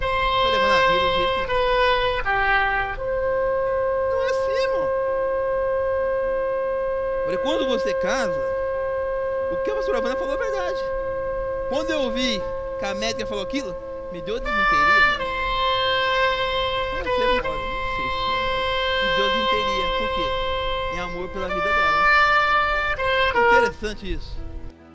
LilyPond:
\new Staff \with { instrumentName = "oboe" } { \time 4/4 \tempo 4 = 81 c''2 b'4 g'4 | c''1~ | c''1~ | c''1~ |
c''2.~ c''8 d''8~ | d''8 c''2~ c''8 b'8 c''8~ | c''1~ | c''4 d''2 c''8 ais'8 | }